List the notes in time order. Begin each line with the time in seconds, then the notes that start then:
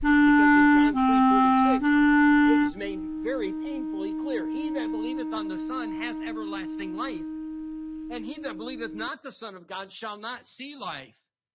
0.02 D4
0.93 C4
1.80 D4
2.70 D#4